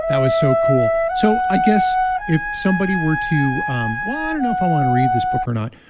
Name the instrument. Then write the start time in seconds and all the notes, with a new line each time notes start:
flute
0.00 E5
1.09 F#5
2.18 G#5
4.36 F#5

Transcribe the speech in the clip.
that was so cool. So I guess if somebody were to, um, well, I don't know if I want to read this book or not.